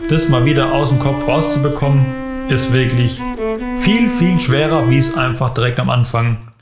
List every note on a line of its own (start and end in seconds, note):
0.00 0.88 E4
0.88 1.78 D4
1.80 3.15 C4
3.18 3.37 B3
3.37 3.58 A3
3.58 4.48 B3
4.49 5.38 E4